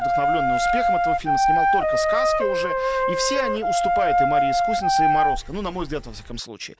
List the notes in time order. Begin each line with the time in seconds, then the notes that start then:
0.00 F5
1.25 G5
1.80 D#5
2.39 C5
3.61 F5
4.80 G5